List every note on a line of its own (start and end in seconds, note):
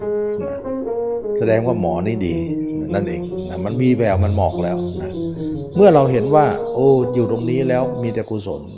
0.00 0.40 G#3
0.40 0.60 C#4
0.64 0.84 C4
0.85 1.22 A#3
1.22 1.43 G#3
1.43 1.63 F#3
1.63 2.04 F3
2.04 2.25 F#3
2.29 2.46 E3
2.46 2.87 D#3
2.88 3.29 F3
3.30 3.69 F#3
3.69 4.10 C#3
4.10 4.51 F#2
4.52 4.93 F3
4.95 5.13 F#3
5.13 5.33 E3
5.36 5.52 D#3
5.52 5.73 C#3
5.74 5.94 B3
5.94 6.14 A#3
6.16 6.56 G#3
6.56 6.97 A#3
7.00 7.39 B3
7.39 7.79 E3
7.79 8.20 B3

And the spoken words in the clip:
นะแสดงว่าหมอนี่ดีนั่นเองนะมันมีแววมันหมอกแล้วนะเมื่อเราเห็นว่า โอ้อยู่ตรงนี้แล้วมีแต่กุศล